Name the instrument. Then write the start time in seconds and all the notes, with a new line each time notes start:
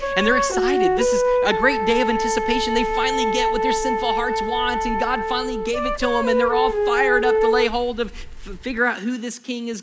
flute
0.00 C#5
0.50 F#4
0.97 B4
1.48 A4
5.72 D5
6.00 C#5
6.24 B4
6.49 A4
6.72 G#4
7.22 A4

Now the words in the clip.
and they're excited. This is a great day of anticipation. They finally get what their sinful hearts want, and God finally gave it to them, and they're all fired up to lay hold of, figure out who this king is